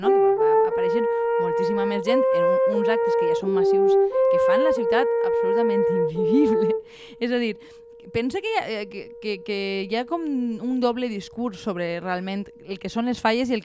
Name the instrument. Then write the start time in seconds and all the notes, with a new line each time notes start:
horn
0.02 G4
0.36 A4
0.69 A#4
2.05 C5
2.72 A#4
3.42 G4
4.11 C5
4.76 A#4
6.14 A4
6.82 A#4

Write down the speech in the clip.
no? Que va, va aparèixer moltíssima més gent en un, uns actes que ja són massius que fan la ciutat absolutament invivible. És a dir, pensa que hi, ha, eh, que, que, que hi ha com un doble discurs sobre realment el que són les falles i el